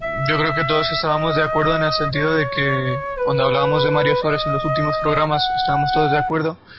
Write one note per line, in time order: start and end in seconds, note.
0.00 1.06 E5
1.06 2.11 D#5
2.12 3.17 C#5
3.17 4.22 B4
4.22 5.27 D#5
5.27 6.30 F#5